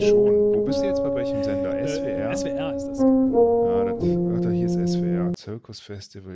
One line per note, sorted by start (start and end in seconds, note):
0.00 0.66 G#3
0.66 2.98 C#4
2.98 3.31 C4
3.32 4.00 A#3
4.00 5.34 F3